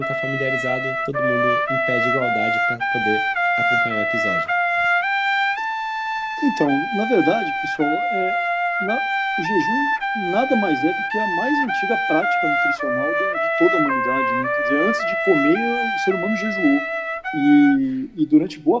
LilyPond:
\new Staff \with { instrumentName = "trumpet" } { \time 4/4 \tempo 4 = 108 e''2 d''4 e''4 | f''4 g''4 f''4 e''4 | f''4 g''4 a''2 | g''2 f''2 |
g''4 a''4 g''2 | a''4 g''4 f''4 d''4 | e''4 c''4 d''4 e''4 | g''4 e''2 fis''4 | }